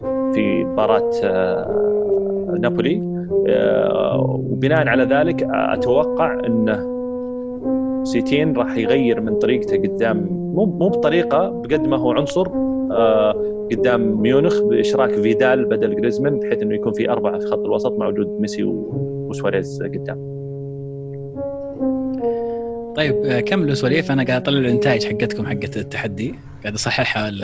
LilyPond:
\new Staff \with { instrumentName = "tuba" } { \time 4/4 \tempo 4 = 73 c'4 ais4 gis8 g8 f4 | g4 c4 c'4 b4~ | b4~ b16 c'4. ais8 gis8 g16~ | g16 f4 ais4 dis'8 cis'8 c'8 ais16~ |
ais16 gis8 g8 gis2~ gis8.~ | gis2. cis4~ | cis2 cis'8 c'8 ais4 | gis4 fis4 gis4 cis4 | }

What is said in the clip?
في مباراة آه، نابولي. آه، وبناء على ذلك أتوقع انه سيتين راح يغير من طريقته قدام مو مو بطريقة بقد ما هو عنصر آه قدام ميونخ بإشراك فيدال بدل جريزمان بحيث إنه يكون في أربعة في خط الوسط مع وجود ميسي وسواريز قدام. طيب آه، كملوا سواليف أنا قاعد أطلع النتائج حقتكم حقت التحدي. قاعد أصححها ال-.